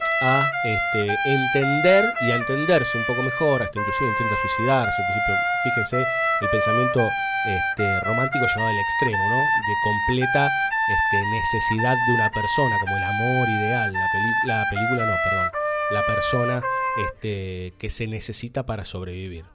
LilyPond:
\new Staff \with { instrumentName = "trumpet" } { \time 4/4 \tempo 4 = 112 e''4 f''4 g''4 f''4 | e''8 d''2~ d''8 c''4~ | c''4 f''2 e''4 | d''4 g''4. f''8 e''8 f''8 |
ais''4 a''4 ais''4 g''4 | a''4 ais''4 a''4 ais''4 | g''2 a''4 g''8 f''8 | e''4 d''2 c''4 | }